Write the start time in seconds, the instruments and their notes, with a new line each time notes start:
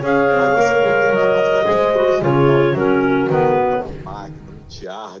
0.00 double bass C#4, clarinet G#4 F5, horn C#5
0.28 double bass C4
0.55 double bass A#3, clarinet A#4
0.84 double bass G#3
1.10 double bass F#3, clarinet D#5
1.64 double bass G#3, clarinet G#4, horn C5
1.95 clarinet F#4
2.20 double bass C#3, clarinet F4 C#5, horn G#4
2.73 double bass F#3, clarinet C#4 A#4, horn F#4
3.29 double bass D#3, clarinet B3 B4